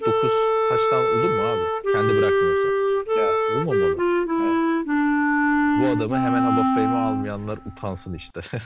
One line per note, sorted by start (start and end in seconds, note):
0.00 1.82 A4
1.83 3.04 G4
3.05 3.66 A4
3.68 3.96 G4
3.96 4.25 F4
4.25 4.84 E4
4.84 6.06 D4
6.07 7.29 C4